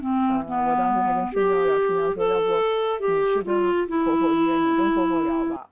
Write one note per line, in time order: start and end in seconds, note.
0.00 0.43 C4
0.47 1.32 B3
1.32 2.16 G4
2.16 2.99 A4
2.99 3.42 G4
3.44 3.87 F4
3.88 5.56 E4